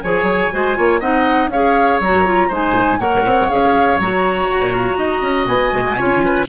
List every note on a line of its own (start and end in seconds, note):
0.00 0.23 F3
0.00 0.52 G#4
0.00 0.53 C#5
0.00 0.99 G#5
0.23 0.47 F#3
0.52 0.77 G#3
0.52 0.75 F#4
0.52 0.77 C5
0.75 1.00 A#3
0.75 1.00 F4
0.75 1.00 C#5
1.00 1.48 C4
1.00 1.51 D#4
1.00 1.49 D#5
1.00 1.49 F#5
1.48 1.97 C#4
1.48 2.02 G#4
1.48 2.48 C#5
1.48 1.99 F5
2.00 2.49 F#3
2.00 2.25 F#4
2.00 2.53 A#5
2.25 2.50 F4
2.48 2.99 G#3
2.48 2.99 D#4
2.48 2.97 C5
2.48 2.99 G#5
2.99 3.24 A#3
2.99 3.48 A#4
2.99 4.97 C#5
2.99 3.49 F#5
3.24 3.49 C4
3.48 3.98 C#4
3.48 3.98 G#4
3.48 3.98 F5
3.98 4.48 F#3
3.98 5.97 F#4
3.98 5.46 A#5
4.50 4.72 F#4
4.72 4.97 F4
4.97 5.21 D#4
4.97 5.96 D#5
5.21 5.46 C#4
5.46 5.72 B3
5.46 6.45 G#5
5.72 5.97 G#3
5.97 6.46 C#4
5.97 6.46 F4
5.97 6.21 C#5
6.24 6.46 B4